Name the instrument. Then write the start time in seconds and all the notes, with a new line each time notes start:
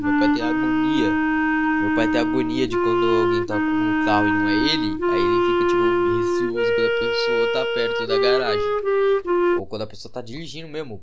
clarinet
0.00 D4
0.37 D#4
2.69 F4
3.47 D#4
4.98 F4
6.53 A#4
8.07 G4
8.43 G#4
8.82 G4
9.24 F4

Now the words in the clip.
Meu pai tem agonia. Meu pai tem agonia de quando alguém tá com o carro e não é ele. Aí ele fica, tipo, receoso quando a pessoa tá perto da garagem. Ou quando a pessoa tá dirigindo mesmo.